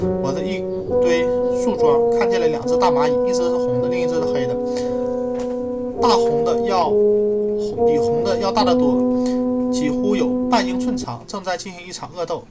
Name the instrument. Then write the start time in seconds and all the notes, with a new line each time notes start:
tuba
0.00 F#3
0.89 B3
1.76 A#3
2.63 B3
5.96 A#3
6.84 G#3
7.76 A#3
8.58 B3